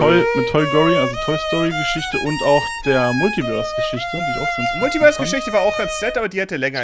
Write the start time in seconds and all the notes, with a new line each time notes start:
0.00 A#4
0.58 C#5
1.13 D#5
1.70 F5
1.98 F#5
2.12 G#5
2.26 A#5
2.83 G#5
3.41 D#5
3.96 F5
5.06 D#5